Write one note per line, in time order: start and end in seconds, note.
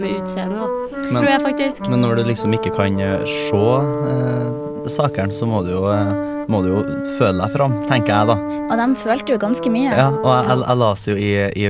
0.00 0.57 F#3
0.57 0.86 B3
0.91 1.15 C#4
1.15 1.74 D4
1.79 2.36 G3
2.36 2.90 A3
2.90 5.84 D3
5.89 6.47 D4
6.47 7.65 C#4
7.66 8.83 D4
8.83 9.41 G#3
9.41 10.00 E3
10.02 10.60 A3